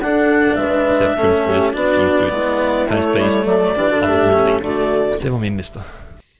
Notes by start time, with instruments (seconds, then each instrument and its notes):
0.00 bassoon D4, cello D4, horn A4, clarinet F#5
0.55 bassoon G#3, horn B4, clarinet E5
1.16 bassoon A3, cello C#4, horn A4
1.45 horn G4
1.72 bassoon B3, cello D4, horn F#4, clarinet D5
2.28 bassoon G#3, cello B3, horn E4
2.87 bassoon A3, cello A3, clarinet C#5
3.18 bassoon G3
3.45 bassoon F#3, horn A4, clarinet D5
3.75 bassoon E3, cello D4, horn G4
3.87 bassoon D3, horn F#4
4.01 bassoon A3, horn G4, clarinet E5
4.32 cello C#4
4.61 bassoon D3, cello A3, horn F#4, clarinet D5